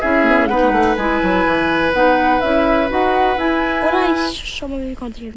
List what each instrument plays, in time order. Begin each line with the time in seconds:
0.00 bassoon C#4, clarinet E4, oboe G#4, flute E5
0.47 bassoon B3, clarinet D#4, oboe B4, flute F#5
0.72 bassoon A3
0.96 bassoon G#3, clarinet E4, flute G#5
1.22 bassoon F#3
1.46 bassoon E3
1.93 bassoon B3, clarinet D#4, flute F#5
2.40 bassoon C#4, clarinet E4, flute E5
2.88 bassoon D#4, clarinet F#4, flute F#5
3.36 bassoon E4, clarinet E4, flute G#5